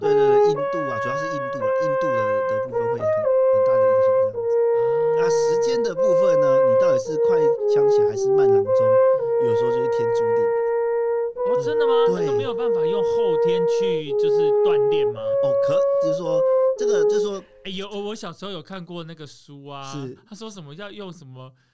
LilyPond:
\new Staff \with { instrumentName = "horn" } { \time 4/4 \tempo 4 = 111 gis'4 cis''2 c''4~ | c''4 ais'8 dis''8 c''2 | ais'2. c''4~ | c''4 ais'4 gis'4 g'4 |
c''4 ais'2.~ | ais'4 b'8 ais'4 gis'8 ais'4~ | ais'2 gis'2 | cis''2 c''4 gis'4 | }